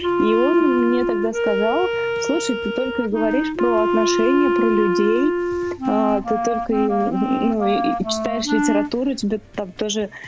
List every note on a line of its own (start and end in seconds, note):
0.00 1.31 F4
1.31 3.09 A#4
3.11 3.55 D#4
3.55 5.77 F4
5.77 6.22 C4
6.22 6.66 A#3
6.68 6.88 C4
6.88 7.10 A#3
7.10 7.54 C4
7.57 8.01 A#3
8.02 8.44 A3
8.44 8.88 D4